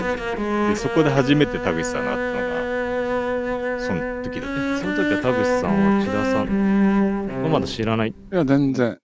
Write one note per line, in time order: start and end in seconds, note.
0.00 0.18 B3
0.18 0.36 A#3
0.36 0.77 G#3
0.77 1.17 A#3
1.19 4.42 B3
4.42 4.83 C#4
4.84 5.23 D4
5.23 5.64 B3
5.66 6.05 G3
6.05 6.46 C4
6.48 7.27 G3
7.27 7.68 C3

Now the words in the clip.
で、そこで初めて田口さんの会ったのが、その時だったえんで、すよ、その時は田口さんは千田さんはまだ知らないっいや、全然。